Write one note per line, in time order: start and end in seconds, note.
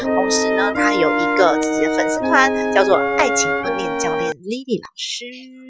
0.00 0.72 C4
0.00 0.75 D#4
0.00 0.74 A4
0.00 0.74 D#5
0.74 1.46 D4
0.74 1.46 F4
0.74 2.19 A#4
0.74 1.45 F5
1.45 2.90 D#4
1.45 2.18 D#4
1.45 2.17 F#5
2.20 2.90 C4
2.20 3.64 G#4
2.20 2.93 G#5
2.90 3.63 C#4
2.90 4.32 C#4
2.90 3.63 F5
3.63 4.32 A#3
3.63 4.32 A#4
3.63 4.32 G5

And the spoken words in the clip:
同时呢，他有一个自己的粉丝团，叫做爱情婚恋教练 Lily 老师。